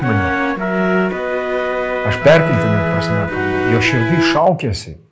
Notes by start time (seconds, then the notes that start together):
0.00 A#3 C#4 C#5 F#5
0.56 F#3 F#4 A#4 E5
1.10 B3 B4 D#5
2.19 E3 G#4 E5
3.28 D#4 F#4 F#5
3.82 E4 G#5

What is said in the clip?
mane. Aš perkeltinę prasme kalbu. Jo širdys šaukėsi,